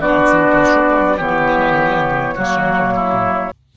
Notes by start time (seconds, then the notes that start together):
0.00 B3 D4 F#4 D5
1.16 E3 B3 G4 C#5
2.34 F#3 A#3 F#4
2.95 E4